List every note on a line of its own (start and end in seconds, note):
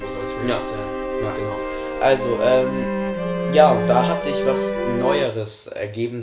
0.00 1.57 C4
0.00 3.15 D#4
0.00 2.12 G4
0.00 3.15 C5
1.57 2.09 A#3
2.09 2.61 G#3
2.09 4.20 C5
2.61 3.14 G3
3.15 4.20 F3
3.15 4.21 G#4
3.15 5.25 D5
4.20 5.25 G3
4.20 4.73 G4
4.20 5.25 B4
4.74 5.25 F4